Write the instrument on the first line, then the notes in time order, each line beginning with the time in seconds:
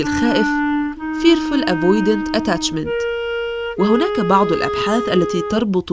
clarinet
0.00 D4
0.96 D#4
2.83 A#4
3.76 G#4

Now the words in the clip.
الخائف fearful avoidant attachment. وهناك بعض الأبحاث التي تربط